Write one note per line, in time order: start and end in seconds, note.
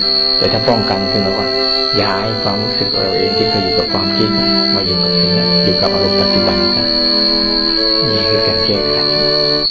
0.00 5.79 C4
0.00 1.95 C4
0.00 2.90 G4
0.00 2.91 E5
1.96 2.92 B3
2.91 3.88 A3
2.91 3.86 A4
2.91 3.88 F5
3.86 4.85 G3
3.86 4.83 E4
3.86 4.85 E5
4.84 5.77 F3
4.84 5.81 A4
4.84 7.75 D5
5.77 6.74 G3
5.77 7.72 B3
5.77 6.30 G4
6.30 6.76 F4
6.76 7.75 G#3
6.76 8.69 E4
7.75 8.69 A3
7.75 9.66 A3
7.75 8.72 C#5
8.69 9.66 D3
8.69 9.66 F#4
8.69 9.66 D5